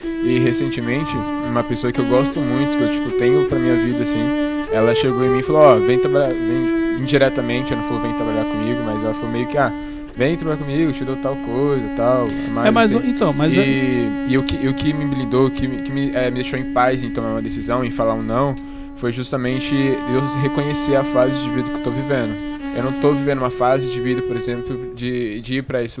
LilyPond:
\new Staff \with { instrumentName = "viola" } { \time 4/4 \tempo 4 = 77 e'4 d'4. cis'8 d'4 | fis'8 e'8 d'4 a'8 g'8 fis'4 | e'4 d'2.~ | d'4 cis'2.~ |
cis'1~ | cis'1~ | cis'4 d'2.~ | d'4 cis'4 fis'2 | }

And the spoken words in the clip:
E recentemente, uma pessoa que eu gosto muito, que eu, tipo, tenho pra minha vida, assim, ela chegou em mim e falou, ó, vem trabalhar, vem indiretamente, ela não falou vem trabalhar comigo, mas ela falou meio que, ah, vem trabalhar comigo, te dou tal coisa, tal. mais, é, mas assim. então, mas é- e, e o, que, e o que me blindou, o que, me, que me, eh, me deixou em paz em tomar uma decisão, em falar um não, foi justamente eu reconhecer a fase de vida que eu tô vivendo. Eu não tô vivendo uma fase de vida, por exemplo, de, de ir para esse